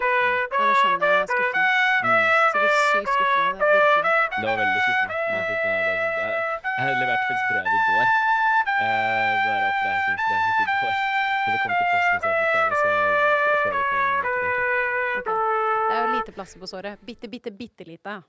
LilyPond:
\new Staff \with { instrumentName = "trumpet" } { \time 4/4 \tempo 4 = 118 b'4 cis''4 d''8 b'8 fis''4 | e''4 d''4 cis''4 d''4 | e''8 fis''16 g''16 fis''4 e''2~ | e''4 fis''2 a''4~ |
a''4 g''2. | a''4 g''2 f''4 | e''4 d''2 cis''4 | b'2 a'2 | }